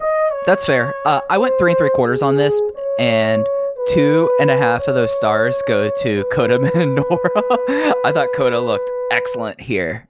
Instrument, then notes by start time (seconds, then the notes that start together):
horn
0.00 D#5
0.30 C#5
1.35 C5
2.04 G#4
2.74 C#5
3.75 B4
4.77 C#5
6.15 B4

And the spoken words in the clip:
That's fair. Uh, I went three and three quarters on this, and two and a half of those stars go to Kota Minoura. I thought Kota looked excellent here.